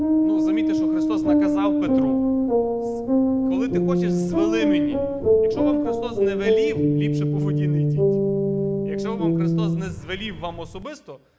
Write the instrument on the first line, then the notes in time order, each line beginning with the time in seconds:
tuba
0.00 D#4
1.24 D4
1.87 C4
2.47 A#3
3.07 C4
3.71 F3
4.32 E4
4.59 D4
4.91 C#4
5.23 A3
5.56 D4
5.85 A#3
6.15 G3
6.44 A3
6.75 D3
7.96 G3
9.19 E3